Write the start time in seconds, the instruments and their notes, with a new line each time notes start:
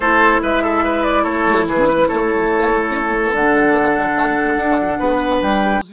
0.00 bassoon A3, clarinet E4, oboe A4, flute C5
0.42 bassoon G#3, oboe B4, flute E5
0.63 oboe A4
0.84 oboe B4
1.03 flute D5
1.23 bassoon A3, oboe A4, flute C#5
1.66 bassoon E3, oboe G#4, flute B4
1.87 oboe B4
2.07 bassoon A3, oboe A4, flute C#5
3.32 bassoon D3, clarinet D4, flute F#5
4.57 bassoon D4
4.99 bassoon B3, oboe B4
5.42 bassoon G3, flute G5